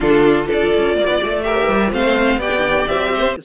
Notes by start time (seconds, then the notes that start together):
0.00 D3 D4 F4 A4
0.45 D4 F4 A4 D5
0.75 C#4
0.95 A#3 D5
1.07 B3
1.22 A3
1.42 G4 A#4 E5
1.68 G3
1.91 A3 C4 C5 F5
2.37 B3 G4 D5 G5
2.87 C4 E5
3.14 C5